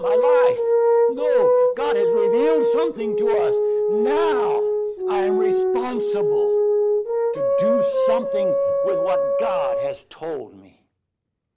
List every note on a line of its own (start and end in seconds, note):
0.00 0.55 B4
0.55 1.14 A#4
1.16 1.74 B4
1.77 2.95 A#4
2.96 4.97 G#4
4.97 5.85 F#4
5.90 7.05 G#4
7.05 7.34 A#4
7.34 7.92 C#5
7.92 8.21 C5
8.21 9.97 C#5